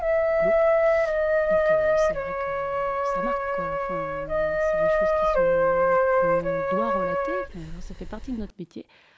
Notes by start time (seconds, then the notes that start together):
0.00 E5
1.06 D#5
2.13 C#5
4.27 D#5
5.35 C5
6.42 C#5